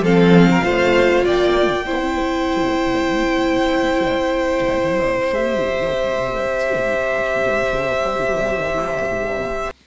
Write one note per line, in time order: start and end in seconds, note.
0.00 0.61 F3
0.00 0.62 C4
0.00 0.48 A4
0.00 1.25 F5
0.50 0.64 A#4
0.62 1.25 A3
0.62 1.83 F4
0.62 1.24 C5
1.24 1.85 A#3
1.24 1.85 D5
1.24 5.33 G5
1.85 9.71 C4
1.85 5.33 E4
1.85 9.71 C5
5.33 9.71 G4
5.33 9.71 E5